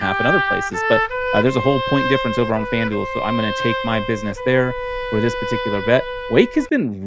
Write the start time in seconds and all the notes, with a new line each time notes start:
0.00 G4
0.72 A4
1.09 B4
1.45 C5
2.55 B4
2.90 C5
4.35 B4